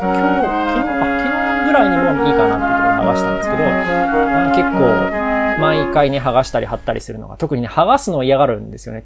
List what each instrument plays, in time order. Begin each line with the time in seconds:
0.00 bassoon F#3, clarinet C#4, oboe A#4, flute F#5
0.41 bassoon G#3, clarinet D#4, oboe C5
0.64 flute F5
0.85 bassoon C#3, clarinet C#4, oboe G#4
1.70 bassoon C#4
1.94 bassoon C4
2.13 bassoon A#3, oboe A#4, flute F#5
2.56 bassoon G#3, oboe F4, flute F5
2.99 bassoon F#3, oboe A#4, flute D#5
3.41 bassoon G#3, clarinet C4, oboe G#4
3.63 bassoon F#3
3.84 bassoon F3, clarinet C#4, flute F5
4.07 bassoon D#3, oboe F#4
4.26 bassoon C#3, oboe G#4
4.48 oboe F4
4.70 bassoon F#3, oboe A#4, flute D#5
5.11 bassoon G#3, clarinet C4, oboe G#4
5.55 bassoon C#3, clarinet F4, flute C#5